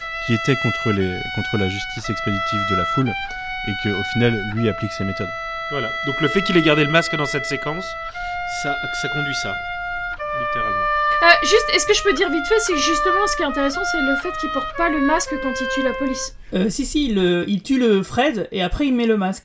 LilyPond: \new Staff \with { instrumentName = "oboe" } { \time 4/4 \tempo 4 = 118 e''2 fis''2 | e''2 g''8 fis''4.~ | fis''4 e''2.~ | e''1 |
f''1 | d''2.~ d''8 dis''8 | f''4 d''4. dis''8 f''4 | dis''4 cis''4 c''2 | }